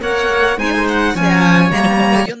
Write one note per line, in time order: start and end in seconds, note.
0.00 0.57 A#3
0.00 0.57 A#4
0.00 0.58 C#5
0.00 0.58 F#5
0.57 1.14 G#3
0.57 1.14 D#4
0.57 1.14 C5
0.57 0.87 G#5
0.88 1.16 F#5
1.14 1.71 F3
1.14 1.70 C#4
1.14 2.26 C#5
1.14 1.71 G#5
1.70 2.26 G3
1.70 2.26 A#3
1.70 2.26 A#5